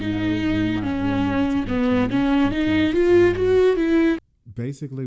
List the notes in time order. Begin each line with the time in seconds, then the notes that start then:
0.00 D#4
0.82 C#4
1.67 B3
2.09 C#4
2.51 D#4
2.93 F4
3.34 F#4
3.76 E4